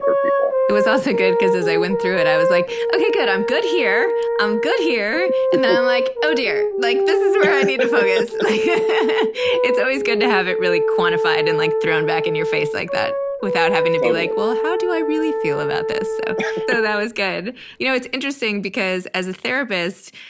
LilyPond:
\new Staff \with { instrumentName = "horn" } { \time 4/4 \tempo 4 = 112 cis''4 c''4 ais'4 gis'8 ais'8 | c''4 ais'2.~ | ais'4. c''2 ais'8 | gis'8 g'2 ais'4 a'8~ |
a'4. b'4 gis'4 a'8~ | a'1 | cis''4 b'4. a'4.~ | a'1 | }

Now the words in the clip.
for people. It was also good because as I went through it, I was like, okay, good. I'm good here. I'm good here. And then I'm like, oh dear, like this is where I need to focus. like, it's always good to have it really quantified and like thrown back in your face like that without having to totally. be like, well, how do I really feel about this? So, so that was good. You know, it's interesting because as a therapist,